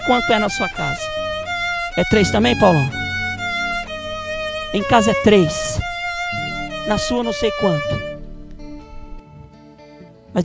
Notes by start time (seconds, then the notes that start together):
0.00 F5
0.48 G5
0.75 F5
0.97 D#5
1.45 F5
1.91 F#5
2.41 G#5
2.91 F#5
3.37 F5
3.87 D#5
4.79 C#5
5.28 D#5
5.79 F5
6.69 D#5
7.23 D5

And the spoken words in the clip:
quanto é na sua casa. É três também, Paulão? Em casa é três. Na sua não sei quanto. Mas